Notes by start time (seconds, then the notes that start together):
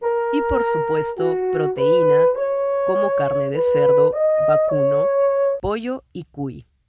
0.01 A#4
1.17 F#4
1.77 B4
2.35 C#5
3.53 B4
4.12 D#5
4.68 C#5